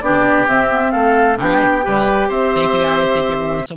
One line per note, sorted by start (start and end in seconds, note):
0.00 0.47 B3
0.00 0.47 D4
0.00 0.92 G4
0.00 0.46 D5
0.47 0.70 C4
0.47 0.93 C4
0.47 0.91 E5
0.70 0.81 B3
0.81 1.37 C4
0.91 1.39 A3
0.91 1.37 A4
0.91 1.36 F5
1.37 1.86 B3
1.37 1.82 D4
1.37 1.85 G4
1.37 2.30 G5
1.82 2.29 G3
1.82 3.65 G4
1.82 2.28 B4
2.28 3.66 C4
2.28 3.65 C5
2.28 3.66 E5